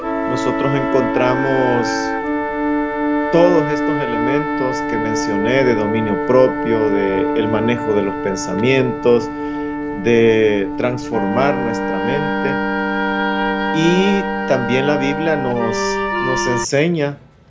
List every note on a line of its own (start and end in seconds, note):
0.00 2.22 C#4
0.00 2.22 E4
0.00 11.12 A4
0.00 1.12 E5
1.13 2.22 G5
2.22 4.44 D4
2.22 15.57 D4
2.22 11.11 F#5
4.45 11.11 D3
11.11 16.65 G3
11.11 15.54 A#4
11.11 15.56 G5
15.54 16.11 G4
15.54 16.65 D5
15.54 16.65 A#5
16.11 16.65 F4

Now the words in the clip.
nosotros encontramos todos estos elementos que mencioné de dominio propio, de el manejo de los pensamientos, de transformar nuestra mente, y también la Biblia nos, nos enseña